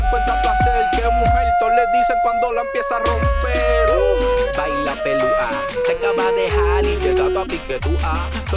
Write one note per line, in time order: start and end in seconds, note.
0.00 0.99 F#5
1.01 2.50 F5
2.51 3.50 C#5
3.50 3.97 D#5
3.97 4.45 B4
4.45 4.94 C#5
4.96 5.46 D#5
5.47 5.72 C#5
5.72 5.97 B4
5.99 6.48 A#4
6.48 6.96 G#4
6.96 7.46 F#4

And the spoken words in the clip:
encuentra placer. Que mujer, todos le dicen cuando la empieza a romper. Uh, baila pelúa, se acaba de dejar y llega tu a. Todo